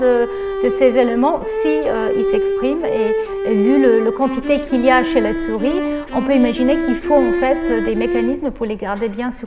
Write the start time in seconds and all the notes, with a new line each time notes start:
0.00 G4
1.41 A4
1.85 G4
2.80 A4
3.26 G4
4.24 C4
4.42 D4
4.68 E4
5.58 D4
6.09 C4
6.30 D4
6.54 E4
7.03 F4
7.48 E4
7.93 F4